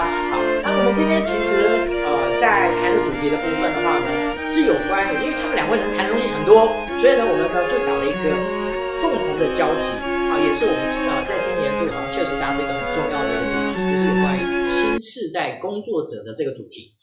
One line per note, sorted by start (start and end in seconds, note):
0.00 0.32 A#3
0.00 0.64 D4
0.00 0.60 F4
0.00 0.31 A#4
0.32 0.64 A3
0.32 0.62 C5
0.62 1.24 G3
0.62 1.25 G4
0.62 1.24 A#4
0.62 0.93 D5
0.94 1.24 D#5
1.24 1.86 A3
1.24 2.49 F4
1.24 1.86 C5
1.24 1.86 F5
1.86 2.48 A#3
1.86 2.49 A#4
1.86 2.51 D5
2.48 3.10 A#2
2.48 3.42 D4
2.48 3.12 F4
2.48 3.11 A#4
3.11 3.41 A#3
3.11 5.00 A#4
3.11 4.36 F5
3.41 3.72 C4
3.41 3.73 D#4
3.73 4.04 D4
3.73 4.06 F4
4.06 4.36 A#3
4.06 4.35 D4
4.35 6.85 D#4
4.35 4.65 D#4
4.35 5.61 G5
4.65 4.97 D4
5.00 5.32 C4
5.00 6.87 C5
5.32 5.62 A#3
5.61 6.87 G#3
5.61 8.11 G#5
6.87 7.20 C#4
6.87 7.19 F4
6.87 9.37 C#5
7.19 7.52 D#4
7.19 7.48 F#4
7.48 7.81 F4
7.48 8.10 G#4
7.81 8.12 C#4
8.13 8.42 F#3
8.13 10.00 F#4
8.13 9.37 A#5
8.42 8.73 G#3
8.74 9.36 A#3
9.36 9.98 C4
9.36 10.00 D#5
9.36 11.87 G#5
9.98 10.61 C#4
9.98 10.60 C#5
10.05 10.58 F4
10.58 11.25 C4
10.58 11.21 D#4
10.58 10.91 D#5
10.94 11.24 C#5
11.24 11.56 A#3
11.24 13.12 G#4
11.24 11.86 C5
11.56 11.88 G#3
11.89 12.79 C#4
11.89 14.64 C#5
11.89 13.10 F5
12.79 13.11 B3
13.10 13.43 A3
13.10 13.74 C#4
13.10 13.73 F#5
13.43 13.74 G#3
13.73 14.38 F#3
13.73 14.37 F#4
13.73 14.36 A5
14.36 14.98 C#4
14.36 14.98 F4
14.36 14.98 G#5
14.64 14.96 B4